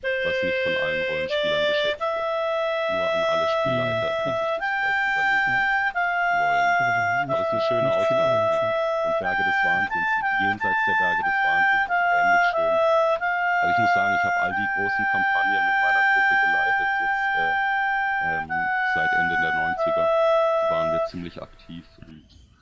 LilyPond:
\new Staff \with { instrumentName = "clarinet" } { \time 4/4 \tempo 4 = 91 c''2 d''4 e''4~ | e''2. g''4~ | g''4 f''2 e''4~ | e''2 g''4 a''8 g''8 |
a''4 g''4 f''4 e''4 | f''2 g''2~ | g''1 | fis''2 e''2 | }